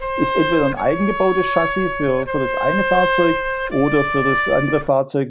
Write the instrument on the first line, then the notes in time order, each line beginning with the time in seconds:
oboe
0.00 C5
0.76 C#5
2.26 C5
3.71 D5